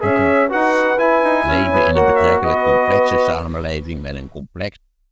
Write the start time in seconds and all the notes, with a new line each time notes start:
0.00 C#4 G#4 C#5 E5
0.48 D#4 F#4 B4 F#5
0.97 E4 G#5
1.23 D#4
1.46 C#4 C#5
1.71 B3
1.94 A#3 F#4 F#5
2.15 E5
2.41 B3 B4 D#5